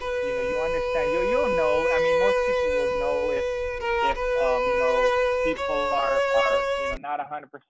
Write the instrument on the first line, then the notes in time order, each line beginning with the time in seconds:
violin
0.00 B4
3.80 A#4
4.15 B4
5.56 C#5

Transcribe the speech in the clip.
you know you understand you you'll know. I mean, most people will know if if um, you know people are are you know not 100%